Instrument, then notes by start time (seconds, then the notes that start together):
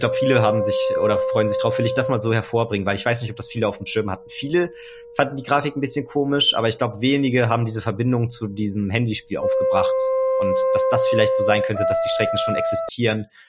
horn
0.00 C5
2.33 A#4
9.39 C5
11.74 E5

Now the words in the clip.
glaube, viele haben sich oder freuen sich drauf, will ich das mal so hervorbringen, weil ich weiß nicht, ob das viele auf dem Schirm hatten. Viele fanden die Grafik ein bisschen komisch, aber ich glaube, wenige haben diese Verbindung zu diesem Handyspiel aufgebracht. Und dass das vielleicht so sein könnte, dass die Strecken schon existieren